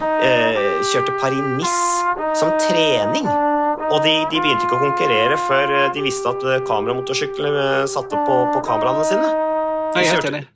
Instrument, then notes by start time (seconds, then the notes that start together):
trombone
0.00 D#4
0.55 G4
1.62 F4
2.17 D#4
3.24 D4
3.79 D#4
4.34 F4
5.96 G4
8.10 D4
8.65 D#4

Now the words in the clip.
eh, kjørte Paris-Nice som trening. Og de, de begynte ikke å konkurrere før eh, de visste at eh, kameramotorsyklene eh, satte på, på kameraene sine. Nei, helt enig.